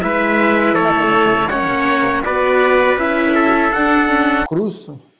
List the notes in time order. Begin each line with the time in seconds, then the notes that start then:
0.00 G#3 E4 B4 E5
0.74 A3 A4 C#5
1.48 A#3 C#4 C#5 F#5
2.24 B3 F#4 B4 D5
2.97 C#4 E4 E5
3.34 A4
3.72 D4 F#5
4.08 C#4